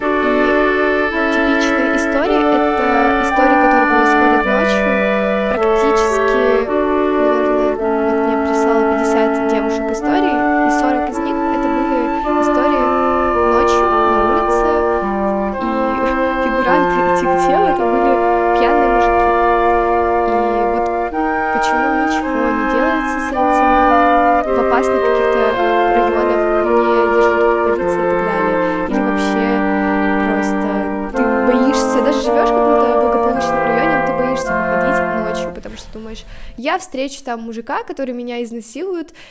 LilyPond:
<<
  \new Staff \with { instrumentName = "flute" } { \time 4/4 \tempo 4 = 54 d''4 e''4 fis''4 g''8 fis''8 | e''2 d''4 e''4~ | e''4 fis''4 a''2 | g''2. a''8 g''8 |
f''2. g''4 | gis''4 g''8 f''8 dis''4 f''8 dis''8 | d''4 c''4 ais'2 | c''4 d''4 c''2 | }
  \new Staff \with { instrumentName = "oboe" } { \time 4/4 a'2 d''2~ | d''4 cis''4 a'2~ | a'2. d''4~ | d''2 c''2 |
d''2. ais'4 | c''4 d''4 c''2 | ais'4 a'4 g'2 | f'8 dis'8 d'4 g'4 f'4 | }
  \new Staff \with { instrumentName = "clarinet" } { \time 4/4 fis'4 e'4 a'4 d'4 | b'4 a'8 g'8 fis'4 cis'4~ | cis'4 d'4 e'4 f'4~ | f'2 e'4 f'4~ |
f'2. dis'4~ | dis'4 d'4 g'4 f'4~ | f'4. dis'8 d'2 | c'4 ais2 a4 | }
  \new Staff \with { instrumentName = "bassoon" } { \time 4/4 d'4 cis'4 d'8 cis'8 b8 a8 | g4 a4 d'4 a4~ | a4 d'4 cis'4 d'8 c'8 | ais8 a8 ais8 g8 c'4 f4 |
ais2. dis'4 | c'4 b4 c'8 ais8 a4 | ais4 f4 g2 | a4 ais4 e4 f4 | }
>>